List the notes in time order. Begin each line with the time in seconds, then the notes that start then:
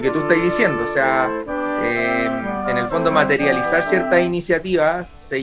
0.00 D3 F4 A4 D5
0.96 A3 E4 C5
1.44 B3 D4 G4 D5
1.94 C4 E5
2.41 G3 B3 D5
2.63 F4
2.89 A3 C4 E4 C5
3.10 G3
3.37 F3 B3 G4 D5
3.61 E3
3.84 D3 C4 E5
4.07 C3